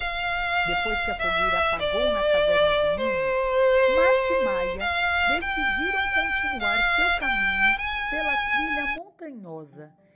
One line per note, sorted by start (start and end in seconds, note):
0.00 1.18 F5
1.18 1.78 E5
1.79 2.97 D5
2.97 4.77 C5
4.80 5.40 F5
5.41 6.59 G5
6.59 7.19 F5
7.21 7.78 G5
7.78 8.98 G#5